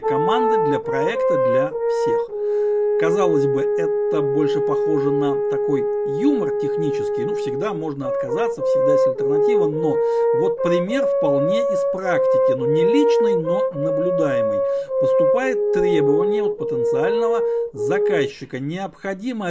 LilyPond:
\new Staff \with { instrumentName = "horn" } { \time 4/4 \tempo 4 = 105 a'4. ais'8 c''4 ais'4 | gis'1~ | gis'1~ | gis'2 cis''8 ais'8 c''4 |
gis'4 ais'4. c''8 cis''4~ | cis''4 c''4 ais'4. c''8 | cis''2 c''4 gis'4~ | gis'4 ais'2 gis'4 | }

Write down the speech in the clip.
команды, для проекта, для всех. Казалось бы, это больше похоже на такой юмор технический. Ну, всегда можно отказаться, всегда есть альтернатива. Но вот пример вполне из практики. Ну, не личный, но наблюдаемый. Поступает требование от потенциального заказчика. Необходимо